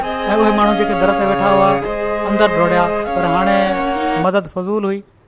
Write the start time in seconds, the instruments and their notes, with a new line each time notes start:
0.00 cello C4, viola G#4, violin D#5, flute G#5
0.62 cello C#4, flute F5
0.90 violin C#5
1.21 cello C#3
1.83 cello G#3, violin C5, flute D#5
3.04 cello C#4, violin C#5, flute F5
3.63 cello A#3, viola C#4, flute F#5
3.95 viola D#4